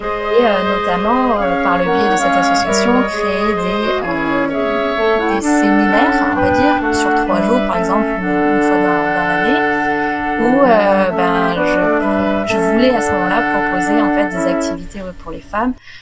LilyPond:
<<
  \new Staff \with { instrumentName = "flute" } { \time 4/4 \tempo 4 = 130 dis''2. f''4 | fis''8. f''4 e''8 dis''4.~ dis''16~ | dis''8. cis''4 e''4. fis''16 g''16 fis''16~ | fis''4.~ fis''16 g''4 fis''4 e''16~ |
e''4.~ e''16 fis''2~ fis''16~ | fis''1 | e''4 d''4 e''2 | fis''2. e''4 | }
  \new Staff \with { instrumentName = "oboe" } { \time 4/4 c''2. cis''4~ | cis''2.~ cis''8. c''16~ | c''8. gis'4 cis''2 a'16~ | a'4.~ a'16 b'4 fis'4 b'16~ |
b'8. a'2.~ a'16~ | a'1~ | a'8 g'8 fis'4 b'4 a'4~ | a'1 | }
  \new Staff \with { instrumentName = "clarinet" } { \time 4/4 gis'1 | cis'8 dis'16 cis'4 ais'4 gis'4~ gis'16~ | gis'16 fis'8 e'4 gis'4 a'8 e'8 d'16~ | d'1~ |
d'8. cis'4 d'2~ d'16~ | d'1 | cis'4 d'2 cis'4 | d'2. e'4 | }
  \new Staff \with { instrumentName = "bassoon" } { \time 4/4 gis2. cis'4 | ais8. gis4 g4 gis4~ gis16~ | gis8. cis'2 a4 d'16~ | d'8. cis'4 b4 a4 g16~ |
g8. a4 d2~ d16~ | d2~ d8 e8 fis8 g8 | a4 b8 a8 g4 a4 | d2 d'4 cis'4 | }
>>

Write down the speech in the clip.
Et notamment, par le biais de cette association, créer des, des séminaires, on va dire, sur trois jours, par exemple, une, une fois dans, dans l'année, où euh, ben je je voulais à ce moment-là proposer en fait des activités pour les femmes